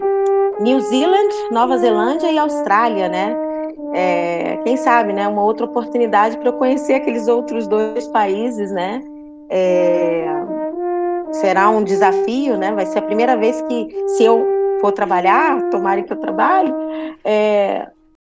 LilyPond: \new Staff \with { instrumentName = "horn" } { \time 4/4 \tempo 4 = 112 g'4 gis'2 f'4 | dis'8 d'8 dis'2 d'4 | dis'2 d'2~ | d'1~ |
d'2 dis'4 f'8 dis'8 | f'4 dis'8 f'8 g'4 dis'4~ | dis'2 g'2 | f'2 dis'2 | }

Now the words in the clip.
New Zealand, Nova Zelândia e Austrália, né? É, quem sabe, né? Uma outra oportunidade para eu conhecer aqueles outros dois países, né? É, será um desafio, né? Vai ser a primeira vez que, se eu for trabalhar, tomara que eu trabalhe, é,